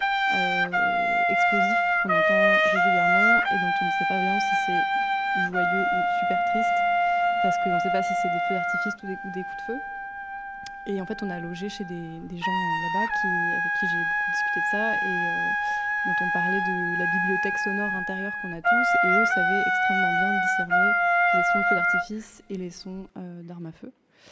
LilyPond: \new Staff \with { instrumentName = "trumpet" } { \time 4/4 \tempo 4 = 87 g''4 f''2 dis''4 | f''4 g''2. | f''1~ | f''4 g''2.~ |
g''2 ais''4 gis''4~ | gis''1~ | gis''2. f''4 | fis''2 f''2 | }